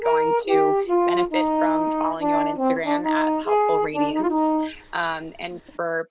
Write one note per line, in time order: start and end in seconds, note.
0.00 0.43 A#4
0.44 0.84 G4
0.84 1.27 F4
1.28 2.14 D#4
2.17 2.56 D4
2.56 2.78 C4
2.82 3.01 D4
3.01 3.44 D#4
3.44 3.88 G#4
3.91 4.12 D4
4.12 4.22 D#4
4.22 4.29 F4
4.29 4.73 D#4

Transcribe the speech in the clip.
going to benefit from following you on Instagram at Healthful Radiance, um, and for